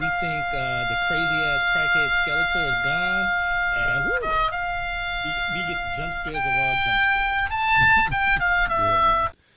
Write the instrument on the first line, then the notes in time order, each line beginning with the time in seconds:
oboe
0.00 F5
4.21 D#5
4.51 F5
6.34 G5
7.50 A5
8.11 G5
8.39 F5
8.69 E5